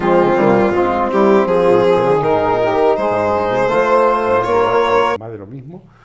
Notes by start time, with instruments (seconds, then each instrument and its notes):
0.00 bassoon F3, trombone G#3, saxophone C4, violin F4
0.36 bassoon G3, trombone A#3
0.73 bassoon G#3, trombone C4, saxophone F4
1.10 bassoon G3, saxophone E4, violin G4
1.45 bassoon F3, violin G#4
1.52 saxophone F4
1.86 saxophone G#4
2.20 bassoon D#3, trombone D#4, violin A#4
2.60 saxophone G4
2.96 bassoon G#3, saxophone G#4, violin C5
3.66 bassoon A3, trombone F4
3.73 saxophone C5
4.42 bassoon A#3, saxophone A#4, violin C#5